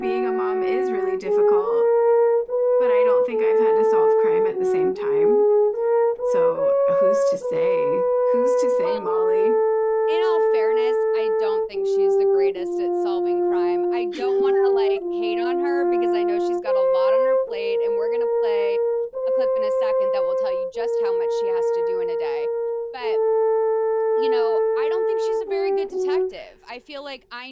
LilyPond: \new Staff \with { instrumentName = "horn" } { \time 4/4 \tempo 4 = 73 fis'4. gis'8 ais'4 b'4 | a'4. fis'8 gis'4 ais'8 b'8 | cis''4 b'2 a'4~ | a'2~ a'16 g'4 f'8.~ |
f'4~ f'16 g'4 f'4.~ f'16~ | f'16 c''4 ais'2 c''8.~ | c''4~ c''16 ais'2~ ais'8. | a'2. g'8 fis'8 | }